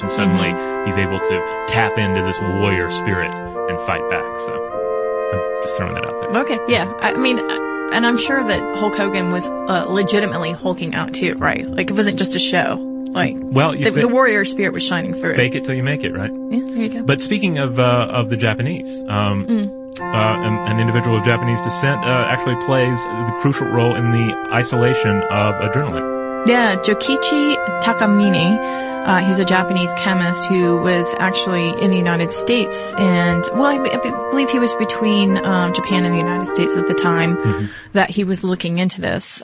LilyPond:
<<
  \new Staff \with { instrumentName = "trumpet" } { \time 4/4 \tempo 4 = 51 c''2. d''4 | dis''4 d''4 ais'4 f''4 | g''1~ | g''1~ |
g''4 a''2. | g''4 f''4 e''4 f''4 | g''4 f''4 d''4. dis''8 | f''8 dis''8 d''4 c''4 ais'4 | }
  \new Staff \with { instrumentName = "horn" } { \time 4/4 g'4 a'2 ais'4 | c''4 ais'2~ ais'16 a'8. | d''4 c''2.~ | c''1~ |
c''1~ | c''4. d''8 c''2~ | c''2 ais'2 | c''4 ais'4. gis'8 g'4 | }
  \new Staff \with { instrumentName = "trombone" } { \time 4/4 e'2 f'2~ | f'2 g'4 f'4~ | f'4 e'2.~ | e'1~ |
e'4 f'2. | g'4 a'4 g'4 f'4~ | f'8 e'8 f'2 g'4 | f'2 dis'8 f'8 g'4 | }
  \new Staff \with { instrumentName = "tuba" } { \time 4/4 c'4 a4 f4 ais4 | a4 ais4 dis'4 d'4 | c'8 ais8 c'2.~ | c'1~ |
c'4 f2 f'4 | e'4 a4 c'8 ais8 a8 f8 | c'4 f4 ais4 a8 g8 | a4 ais4 c'8 d'8 dis'4 | }
>>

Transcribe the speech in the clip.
and suddenly Mm-hmm. he's able to tap into this warrior spirit and fight back. So I'm just throwing that out there. Okay. Yeah. I I mean, and I'm sure that Hulk Hogan was uh, legitimately hulking out too, right? Like it wasn't just a show. Like Well, the, fa- the warrior spirit was shining through. fake it till you make it, right? Yeah. There you go. But speaking of uh, of the Japanese, um, Mm. Uh, an, an individual of Japanese descent uh, actually plays the crucial role in the isolation of adrenaline. Yeah, Jokichi Takamine. Uh, he's a Japanese chemist who was actually in the United States, and well, I, I believe he was between um, Japan and the United States at the time that he was looking into this.